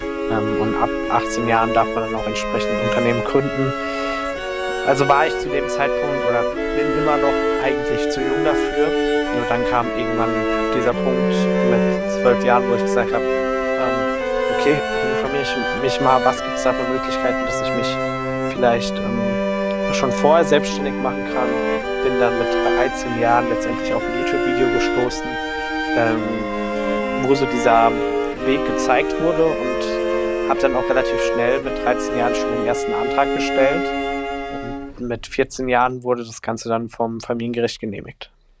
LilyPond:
<<
  \new Staff \with { instrumentName = "violin" } { \time 4/4 \tempo 4 = 55 cis''2 dis''4 e''4 | fis''4 d''4 e''4 fis''4~ | fis''4 e''4 d''2 | e''4 fis''4 g''8 fis''8 e''4~ |
e''4 d''2 g''4~ | g''2 f''4 g''4 | f''2 dis''2 | cis''4 dis''4 f''2 | }
  \new Staff \with { instrumentName = "violin" } { \time 4/4 gis'4 cis''4 c''4 cis''4~ | cis''4 b'4 a'4. gis'8 | a'8 b'8 cis''4 c''4 b'4 | c''2 d''4. c''8~ |
c''4 b'2~ b'8 c''8 | d''4 c''4. ais'4. | c''4 ais'8 gis'8 g'4 c''4 | ais'4 gis'2. | }
  \new Staff \with { instrumentName = "viola" } { \time 4/4 e'2 gis'2 | fis'2 e'4 d'8 e'8 | d'4 e'4 a'4 g'4~ | g'4 a'4 g'2~ |
g'2. d'4 | g'8 f'8 dis'4 f'4 dis'4~ | dis'8 d'16 c'16 d'4 dis'4 f'4~ | f'4 dis'4 cis'2 | }
  \new Staff \with { instrumentName = "cello" } { \time 4/4 cis'4 a4 gis4 cis'4 | ais4 b4 cis'4 d'4~ | d'4 a4 fis4 g4 | c'4 b8 a8 b4 c'4 |
c4 g2~ g8 a8 | b4 c'4 d'4 dis'4 | gis4 ais4 c'8 ais8 a4 | ais4 c'4 cis'2 | }
>>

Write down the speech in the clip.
Ähm, und ab 18 Jahren darf man dann auch entsprechend Unternehmen gründen. Also war ich zu dem Zeitpunkt oder bin immer noch eigentlich zu jung dafür. Nur dann kam irgendwann dieser Punkt mit zwölf Jahren, wo ich gesagt habe, ähm, okay, ich informiere mich mal, was gibt es da für Möglichkeiten, dass ich mich vielleicht ähm, schon vorher selbstständig machen kann. Bin dann mit 13 Jahren letztendlich auf ein YouTube-Video gestoßen, ähm, wo so dieser Weg gezeigt wurde und habe dann auch relativ schnell mit 13 Jahren schon den ersten Antrag gestellt. Und mit 14 Jahren wurde das Ganze dann vom Familiengericht genehmigt.